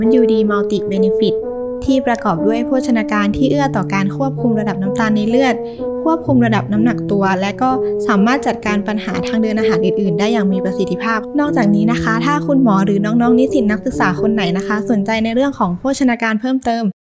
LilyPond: \new Staff \with { instrumentName = "tuba" } { \time 4/4 \tempo 4 = 127 a4 gis4 a4 b4 | cis'4 d'2 d4~ | d4~ d16 ais4 b4 ais8.~ | ais16 b4 b,4 e4 fis8.~ |
fis16 gis4 ais4 fis4 b8.~ | b16 a4 gis4 b4.~ b16~ | b16 e2.~ e8. | a8 g8 fis8 d8 g2 | }